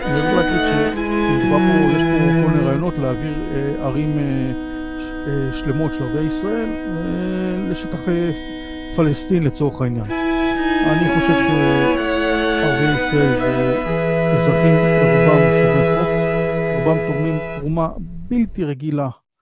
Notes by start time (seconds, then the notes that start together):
0.00 B3 D#4 B4 F#5
0.49 A3
0.92 G#3 E4 G#5
1.42 F#3
1.88 E3
2.79 B3 D#4 F#5
10.08 E4 G#5
10.55 D#4
11.02 C#4 C#5
11.51 B3
11.96 A3 F#5
12.91 B3 D#4 B4
13.38 E5
13.84 E3 G#4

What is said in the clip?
צריך להגיד ש... כי מדובר פה, יש פה כל מיני רעיונות להעביר אה, ערים אה, ש, אה, שלמות של ערביי ישראל אה, לשטח אה, פלסטין לצורך העניין. אני חושב ש... ערביי ישראל זה אזרחים, רובם שומרי חוק, רובם תורמים תרומה בלתי רגילה